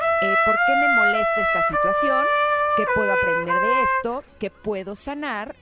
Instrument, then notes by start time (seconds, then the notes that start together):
trumpet
0.00 E5
0.57 F5
1.14 E5
1.72 D5
2.87 B4
3.47 C5